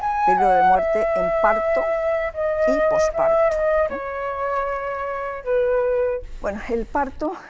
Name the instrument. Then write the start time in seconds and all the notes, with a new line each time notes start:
flute
0.00 G#5
0.37 F#5
0.76 E5
2.33 D#5
3.13 E5
3.49 D#5
3.89 C#5
5.44 B4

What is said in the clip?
peligro de muerte en parto y posparto. Bueno, el parto,